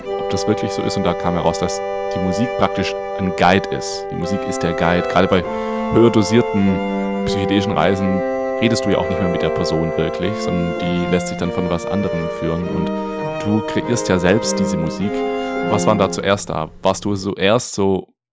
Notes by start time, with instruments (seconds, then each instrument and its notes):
0.00 double bass G3, saxophone G4, horn B4, violin D5
4.19 double bass C4, horn C5, violin E5
4.83 double bass B3
5.43 double bass A3, saxophone A4, violin F5
6.60 double bass G3, saxophone D4, horn B4
7.22 saxophone G4
7.80 double bass C4, horn C5, violin E5
9.04 double bass A#3
10.21 double bass A3, saxophone F4, violin F5
10.83 double bass F3
11.42 double bass A#3, horn A#4, violin D5
12.00 double bass G#3
12.60 double bass G3, saxophone D#4, violin D#5
13.22 double bass D#3
13.82 double bass G#3, violin C5
14.41 double bass G3
15.00 double bass G#3, saxophone C4, horn G#4, violin F5
15.62 double bass F3